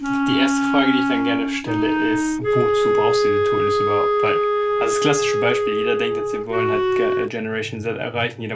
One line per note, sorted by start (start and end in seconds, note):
0.00 1.62 C#4
1.63 2.41 D#4
2.41 6.46 G#4
6.49 7.28 F#4